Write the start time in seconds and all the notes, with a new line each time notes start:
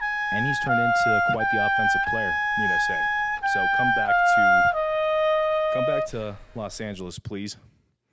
0.00 G#5
0.67 F5
1.38 G5
2.04 G#5
3.41 G5
4.06 F5
4.72 D#5